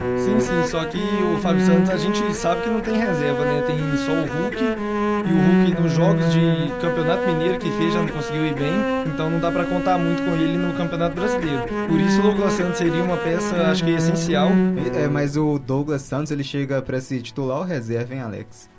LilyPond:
\new Staff \with { instrumentName = "cello" } { \time 4/4 \tempo 4 = 126 b,4 b8 ais8 gis4 fis4 | gis4 ais4 b2 | cis'4 b8 a8 gis4 fis4 | e2 b2 |
gis4 ais4 c'4 cis'4~ | cis'2.~ cis'8 b8 | ais8 gis8 g4 gis8 ais8 b8 ais8 | gis8 fis8 e4 fis4 b,4 | }